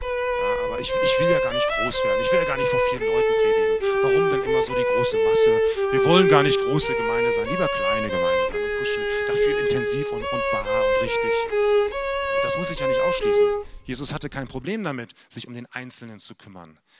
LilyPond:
\new Staff \with { instrumentName = "violin" } { \time 4/4 \tempo 4 = 141 b'2 c''4. d''8 | e''8 c''4. b'4 a'4~ | a'4 g'4. a'8 b'4 | a'4. g'2~ g'8 |
ais'4. cis''4. c''4 | gis'1 | cis''4 c''4 ais'4 gis'4 | cis''2 c''4 gis'4 | }